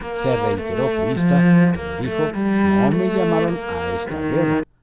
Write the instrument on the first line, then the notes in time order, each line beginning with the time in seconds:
cello
0.01 A#3
0.57 A3
1.16 F3
1.75 A#3
2.05 A3
2.34 G3
2.92 A3
3.48 A#3
4.10 D#3